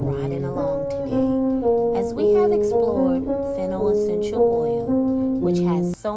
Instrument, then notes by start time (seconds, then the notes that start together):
tuba
0.00 C#3
0.55 C#4
1.11 C4
1.62 A#3
2.17 G#3
2.71 A#3
2.95 C4
3.26 C#4
3.78 G#3
4.34 A#3
4.87 C4
5.41 F3